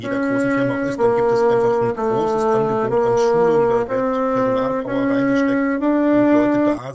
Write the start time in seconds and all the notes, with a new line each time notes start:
0.03 C#4
0.97 A#3
1.96 A3
2.89 A#3
3.87 C4
4.86 C#4
5.79 D4